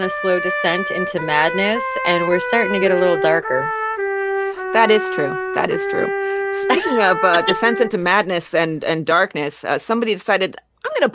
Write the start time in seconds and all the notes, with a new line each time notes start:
0.00 D5
1.16 B4
1.74 C5
2.30 B4
2.85 G4
3.43 A4
3.98 G4
4.56 F#4
5.70 G4
6.82 A4
7.65 G4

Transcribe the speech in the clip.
a slow descent into madness and we're starting to get a little darker. That is true. That is true. Speaking of uh, descents into madness and and darkness, uh, somebody decided I'm going to